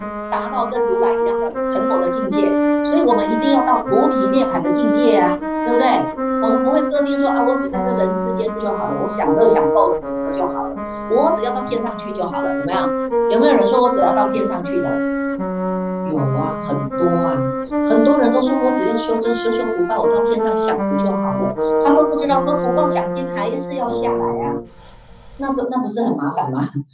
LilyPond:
\new Staff \with { instrumentName = "bassoon" } { \time 4/4 \tempo 4 = 78 gis4 ais4 c'4 d'4 | dis'4 c'4 d'4 dis'4 | c'4 cis'4 fis4 gis4 | dis4 cis4 gis2 |
cis'8 c'8 ais4 c'4 cis'4 | fis4 gis4 c'4 d'4 | dis'4 f'4 ais8 a8 g4 | dis4 f2 ais,4 | }